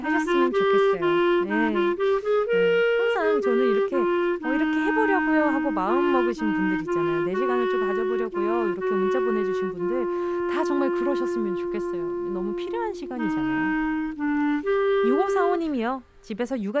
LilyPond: \new Staff \with { instrumentName = "clarinet" } { \time 4/4 \tempo 4 = 123 dis'8 f'8 g'4 f'4 dis'8 f'8 | g'8 gis'8 ais'4. gis'8 g'4 | f'4 dis'2. | f'4 dis'4 f'4 fis'4~ |
fis'4 f'4 fis'2 | f'1~ | f'2. dis'4~ | dis'4 d'4 g'2 | }